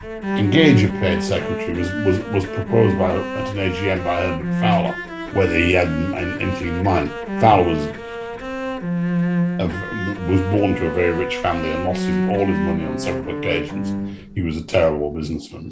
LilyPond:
\new Staff \with { instrumentName = "cello" } { \time 4/4 \tempo 4 = 136 a8 g8 fis4 g4 a4 | d'4 ais8 a8 g4 c'4 | ais4 c'4 f4 f'8 e'8 | d'4 cis'4 d'8 c'8 ais8 a8 |
ais8 g8 a4 ais4 c'4 | f2 f'4 ais4 | b2 c'4 fis4 | g4 c4 d4 g,4 | }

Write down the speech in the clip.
engage a paid secretary was, was, was proposed by at an AGM by Herbert Fowler, whether he had anything in mind. Fowler was was born to a very rich family and lost his, all his money on several occasions. He was a terrible businessman.